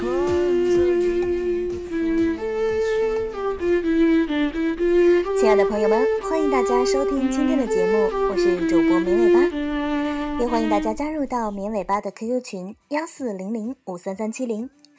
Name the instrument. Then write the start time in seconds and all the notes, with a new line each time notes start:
viola
0.00 F4
1.90 E4
2.38 A4
3.32 G4
3.60 F4
3.83 E4
4.28 D4
4.53 E4
4.77 F4
5.24 G4
5.73 A4
6.21 G4
7.16 C4
7.66 A4
8.10 G4
8.33 F4
8.58 E4
9.05 F4
9.50 D4
10.46 D#4